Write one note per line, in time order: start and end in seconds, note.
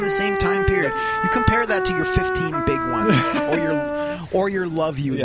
0.00 0.83 G4
0.84 1.67 A4
1.68 2.51 F#4
2.52 3.36 E4
3.36 4.19 D4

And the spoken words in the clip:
the same time period. You compare that to your 15 big ones or your or your love you Yeah.